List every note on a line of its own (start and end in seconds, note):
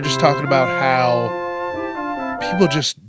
0.00 0.45 C3
0.00 0.45 E4
0.00 0.43 G4
0.00 0.45 C5
0.45 1.28 F3
0.45 1.75 F4
0.45 1.96 C5
0.45 0.87 F5
0.88 2.38 A5
1.28 1.71 F4
1.73 1.94 E4
1.73 1.95 G4
1.94 2.15 D4
1.94 2.17 F4
1.94 2.60 F5
2.15 2.37 C4
2.15 2.37 E4
2.37 2.59 B3
2.37 2.59 D4
2.37 2.81 G5
2.59 2.81 C#4
2.59 2.81 E4
2.59 2.81 E5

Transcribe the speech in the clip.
just talking about how people just